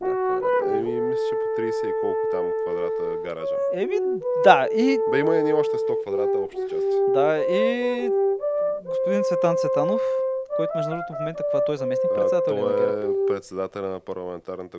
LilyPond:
\new Staff \with { instrumentName = "horn" } { \time 4/4 \tempo 4 = 143 fis'4 b'8 g'8 a'2~ | a'1 | cis''4 fis'4 b'4 a'4~ | a'2~ a'8 g'4 fis'8 |
g'4. c''4 b'8 g'4 | d''4 c''2.~ | c''4 d''8 e''8 f''8 e''8 d''4 | c''2 b'4 g'4 | }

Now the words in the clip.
бяха квадратни. Еми, мисля, че по 30 и колко там квадрата гаража. Еми, да, и... Бе, има едни още 100 квадрата общи части. Да, и господин Цветан Цветанов, който между другото в момента, каква той е заместник А, председател ли на той ГЕРБ? е председателя на парламентарната